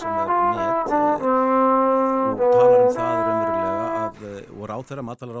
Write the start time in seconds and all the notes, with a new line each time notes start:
0.00 E4
0.27 F4
0.56 E4
0.89 D4
1.19 C4
2.37 B3
2.95 E4